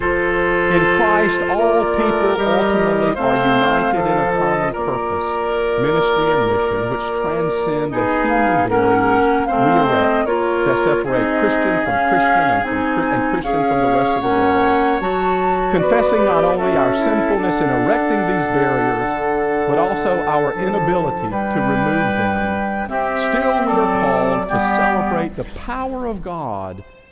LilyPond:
<<
  \new Staff \with { instrumentName = "flute" } { \time 4/4 \tempo 4 = 76 c''2 d''4 dis''4 | f''4. dis''8 d''2~ | d''2 dis''8 f''8 fis''4 | f''8 dis''8 cis''4 dis''4 f''4 |
gis''4 f''4 fis''4 a''4 | d''4 e''4 fis''2~ | fis''2 a''4 g''4~ | g''4 e''4 d''2 | }
  \new Staff \with { instrumentName = "oboe" } { \time 4/4 a'2 ais'2 | c''4 a'4 ais'2~ | ais'2 gis'4 ais'4 | c''4 ais'4 gis'2~ |
gis'4 cis''2. | b'4 a'2.~ | a'2. b'4~ | b'4 g'4 a'4 g'4 | }
  \new Staff \with { instrumentName = "clarinet" } { \time 4/4 f'2. g'4 | c'4 f'2.~ | f'2 dis'4 cis'4 | c'4 f'4 dis'4 cis'4 |
dis'4 gis'4 cis'4 fis'4~ | fis'8 g'8 fis'8 e'8 d'2~ | d'1~ | d'4 c'2 b4 | }
  \new Staff \with { instrumentName = "bassoon" } { \time 4/4 f2 ais8 a8 g4 | a4 f4 ais2~ | ais2 b4 ais4 | a4 ais4 c'4 cis'4 |
c'4 cis'4 ais4 fis4 | b4 cis'4 d'2 | d2 f4 g4~ | g4 c'4 fis4 g4 | }
>>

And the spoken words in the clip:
In Christ, all people ultimately are united in a common purpose, ministry and mission, which transcend the human barriers we erect that separate Christian from Christian and, from, and Christian from the rest of the world. Confessing not only our sinfulness in erecting these barriers, but also our inability to remove them. Still, we are called to celebrate the power of God